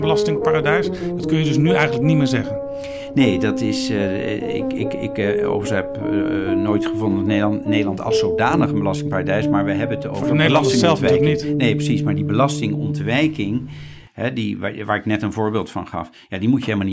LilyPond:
\new Staff \with { instrumentName = "tuba" } { \time 4/4 \tempo 4 = 147 gis4 ais8 gis8 fis8 f8 dis4 | ais4 c'4 cis'4.~ cis'16 c'16~ | c'4.~ c'16 cis'4 ais8 c'8 cis'16~ | cis'8. gis4 cis'4 dis'4 e'16~ |
e'4.~ e'16 cis'4 d'8 fis8 a16~ | a8. d2~ d16 d'4 | cis'4 d'4 g4 a4 | d1 | }